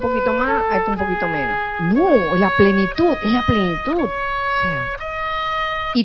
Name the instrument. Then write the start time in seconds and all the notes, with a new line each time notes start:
oboe
0.00 B4
0.47 A4
0.96 G#4
1.95 C#5
2.95 D#5
3.97 C#5
4.99 D#5